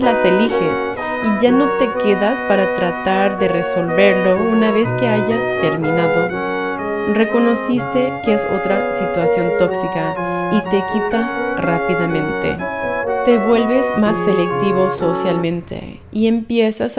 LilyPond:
<<
  \new Staff \with { instrumentName = "trumpet" } { \time 4/4 \tempo 4 = 124 b'4 fis''4 dis''4 cis''4 | dis''2. cis''4 | dis''4 cis''4 b'4 dis''4 | f''4 fis''4 dis''2 |
f''1 | ais''4 gis''4 ais''4 fis''4 | f''4 fis''4 gis''4 fis''8 e''8 | dis''4 cis''2 a'4 | }
  \new Staff \with { instrumentName = "horn" } { \time 4/4 fis'2 b'4 ais'4 | b'2. cis''4 | b'4 ais'4 fis'2 | gis'4 ais'4 gis'2~ |
gis'4 cis''2.~ | cis''2. ais'4 | gis'4 ais'4 cis''2 | b'4 gis'2 fis'4 | }
  \new Staff \with { instrumentName = "trombone" } { \time 4/4 dis'4 cis'4 dis'8 e'8 fis'4~ | fis'1~ | fis'4. e'8 dis'4. cis'8 | b4 cis'2 c'4 |
cis'4 gis'2 ais'4 | fis'4 f'4 fis'4 cis'4~ | cis'2 e'4 fis'4~ | fis'4 gis'4 f'4 cis'4 | }
  \new Staff \with { instrumentName = "tuba" } { \time 4/4 b4 ais4 b4 fis4 | b2. ais4 | b4 fis4 b,4 b8 ais8 | gis4 fis4 gis2 |
cis4 cis'4 b4 ais8 gis8 | fis4 f4 fis8 gis8 ais8 b8 | cis'4 fis4 cis'8 b8 ais4 | b4 f4 cis4 fis4 | }
>>